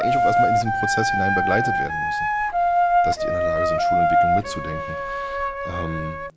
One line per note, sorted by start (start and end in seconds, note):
0.00 0.63 F5
0.64 1.87 G5
1.87 2.50 G#5
2.51 3.15 F5
3.16 3.78 D#5
3.78 4.41 F5
4.43 6.30 C#5